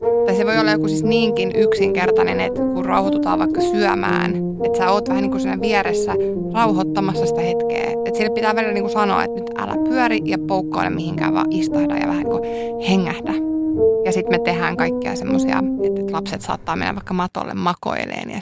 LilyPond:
\new Staff \with { instrumentName = "tuba" } { \time 4/4 \tempo 4 = 118 ais4 dis4 ais4 a8 g8 | a8 b8 c'4 d'8 dis'8 f'4 | f4 ais4 c'4 ais8 gis8 | g8 f8 dis4 ais2~ |
ais2. dis'4 | dis2 dis'4 d'4 | ais2 dis'4 a4 | ais4 b4 c'4 g4 | }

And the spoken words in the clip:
tai se voi olla joku siis niinkin yksinkertainen, että kun rauhoitutaan vaikka syömään, että sä oot vähän niin kuin siinä vieressä rauhoittamassa sitä hetkeä. Että sille pitää välillä niin kuin sanoa, että nyt älä pyöri ja poukkoile mihinkään, vaan istahda ja vähän niin kuin hengähdä. Ja sitten me tehdään kaikkia semmoisia, että, että lapset saattaa mennä vaikka matolle makoileen ja